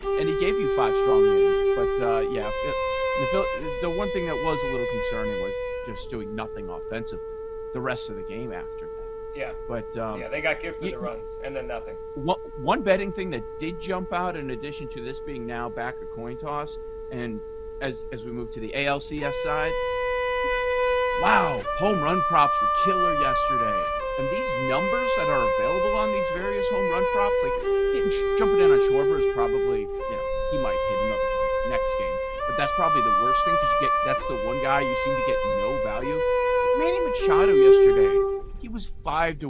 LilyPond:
\new Staff \with { instrumentName = "viola" } { \time 4/4 \tempo 4 = 50 g'2 c''4 b'4~ | b'4 a'2.~ | a'1~ | a'1 |
b'2 d''2 | c''2 b'4 g'4~ | g'4 c''2 d''4~ | d''8 c''4. b'4 g'4 | }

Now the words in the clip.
and he gave you five strong innings. But uh, yeah, the the one thing that was a little concerning was just doing nothing offensively the rest of the game after that. Yeah, But um, yeah, they got gifted the runs and then nothing. one, one betting thing that did jump out in addition to this being now back a coin toss and as as we move to the ALCS side wow home run props were killer yesterday. And these numbers that are available on these various home run props like getting jumping in on Schwarber is probably you know he might hit another one next game. But that's probably the worst thing because you get that's the one guy you seem to get no value. Like Manny Machado yesterday he was five to